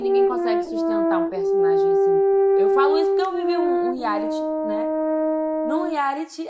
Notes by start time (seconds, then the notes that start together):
0.00 G4
0.31 F4
0.65 E4
1.33 G4
3.29 F4
3.97 D#4